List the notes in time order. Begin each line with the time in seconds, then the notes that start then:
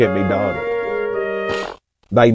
0.00 C#4 G#4 C#5 F5
0.27 C4
0.54 A#3 A#4
0.85 G#3
1.11 G3 D#5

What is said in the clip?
at McDonald's. Like